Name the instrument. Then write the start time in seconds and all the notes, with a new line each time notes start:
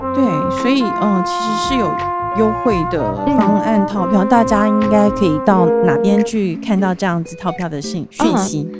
trombone
0.00 C4
0.79 F4
2.97 D#4
3.15 D4
3.95 C4
5.53 A#3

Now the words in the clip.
对，所以嗯，其实是有优惠的方案套票，大家应该可以到哪边去看到这样子套票的信讯息？